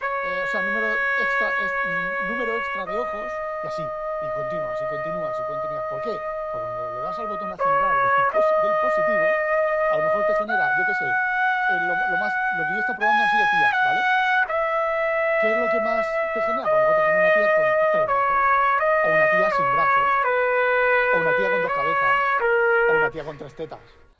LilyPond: \new Staff \with { instrumentName = "trumpet" } { \time 4/4 \tempo 4 = 83 cis''1 | dis''1~ | dis''2~ dis''8 cis''4 dis''8~ | dis''2~ dis''8 fis''4.~ |
fis''2 gis''4 fis''4 | e''2. dis''4~ | dis''4 cis''4 dis''4 cis''4 | b'2 cis''4 ais'4 | }